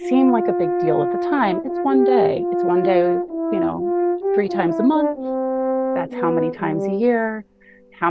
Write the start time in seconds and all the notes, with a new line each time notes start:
0.00 F4
1.41 E4
1.66 F4
1.87 G4
2.34 F4
3.28 E4
3.76 F4
4.21 G4
4.48 F4
4.67 E4
4.93 D4
5.15 C4
6.10 B3
6.59 G3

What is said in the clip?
seem like a big deal at the time. It's one day. It's one day, you know, three times a month. That's how many times a year. How